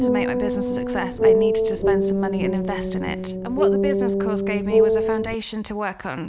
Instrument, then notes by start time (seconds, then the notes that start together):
tuba
0.00 B3
1.19 A3
1.82 G3
2.39 F#3
3.56 G3
4.70 A3